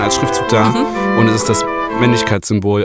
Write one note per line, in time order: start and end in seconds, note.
0.00 0.23 C4
0.00 0.68 E4
0.00 0.45 G4
0.00 0.93 C5
0.26 0.46 B3
0.45 0.93 A3
0.45 0.92 A4
0.68 1.38 F4
0.93 1.40 G3
0.93 1.88 B4
0.93 1.40 D5
1.42 1.88 G#3
1.42 2.33 E4
1.42 1.66 E5
1.66 1.89 D5
1.88 2.33 A3
1.88 2.33 A4
1.88 2.33 C5